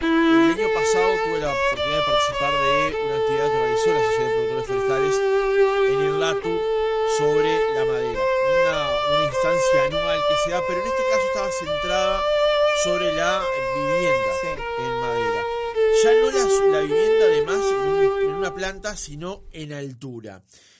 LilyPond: \new Staff \with { instrumentName = "violin" } { \time 4/4 \tempo 4 = 103 e'4 a'4. cis''8 d''4 | cis''4 a'2. | g'2. a'4~ | a'2 c''4 d''4 |
c''4 d''4 c''2 | d''2. c''4~ | c''4 ais'2 a'4 | g'4 a'4 g'2 | }